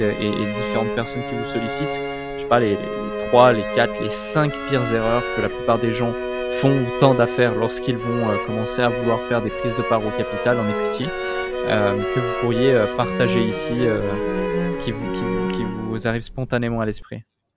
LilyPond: <<
  \new Staff \with { instrumentName = "violin" } { \time 4/4 \tempo 4 = 120 dis''2 f''2~ | f''4 dis''2.~ | dis''4 e''4 fis''4 dis''4~ | dis''1 |
cis''4 dis''2 cis''4 | dis''4 e''4 fis''4 dis''4 | e''4 dis''4 cis''4 dis''8 cis''8 | b'2 ais'2 | }
  \new Staff \with { instrumentName = "violin" } { \time 4/4 c''2 cis''2~ | cis''4 c''2.~ | c''4 cis''2 b'4~ | b'1 |
cis''4 b'2 cis''4 | b'2 cis''4 b'4 | cis''4 b'4 ais'2 | gis'2 fis'2 | }
  \new Staff \with { instrumentName = "viola" } { \time 4/4 gis'1~ | gis'1~ | gis'2 fis'2~ | fis'1~ |
fis'1~ | fis'4 gis'4 fis'2~ | fis'2.~ fis'8 e'8 | dis'4 cis'2. | }
  \new Staff \with { instrumentName = "cello" } { \time 4/4 gis2 cis2~ | cis4 gis2.~ | gis4 cis'4 ais4 b4~ | b1 |
ais4 b2 ais4 | b8 ais8 gis4 ais4 b4 | ais4 b4 fis4 dis4 | gis8 fis8 f8 cis8 fis2 | }
>>